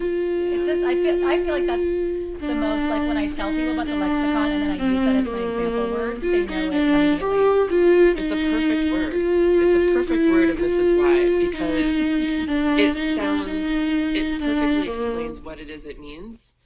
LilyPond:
\new Staff \with { instrumentName = "viola" } { \time 4/4 \tempo 4 = 125 f'1~ | f'4 d'2 dis'4 | d'2 c'4 ais4~ | ais4 f'8 dis'8 d'4 g'4 |
f'4 dis'2 f'4~ | f'4 e'4 f'2 | dis'2 d'4 dis'8 d'8 | dis'2 d'4 ais4 | }